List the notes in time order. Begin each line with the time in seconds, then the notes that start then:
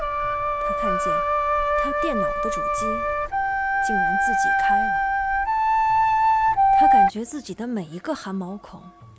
0.00 D5
3.30 G5
5.45 A5
6.55 G5